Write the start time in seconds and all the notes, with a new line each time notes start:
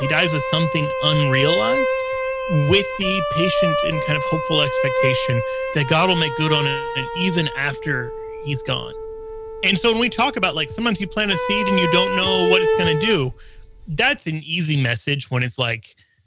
0.00 C5
3.01 D5
3.91 C5
5.78 A#4
7.62 A4
11.30 B4
12.24 A4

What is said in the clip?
He dies with something unrealized, with the patient and kind of hopeful expectation that God will make good on it even after he's gone. And so when we talk about like sometimes you plant a seed and you don't know what it's going to do, that's an easy message when it's like